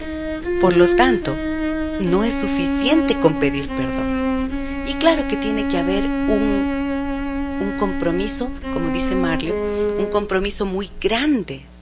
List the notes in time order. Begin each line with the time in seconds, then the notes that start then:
0.00 D#4
0.43 F4
1.22 D#4
2.04 C#4
3.67 C4
4.50 C#4
8.62 C4
9.44 G#3